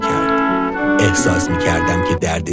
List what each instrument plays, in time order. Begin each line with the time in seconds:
0.00 bassoon A3, clarinet C#4, oboe E4, flute A4
0.73 clarinet D4, bassoon D4, oboe F#4
1.11 bassoon C#4
1.44 bassoon B3, oboe G#4, flute B4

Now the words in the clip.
کرد. احساس می کردم که درد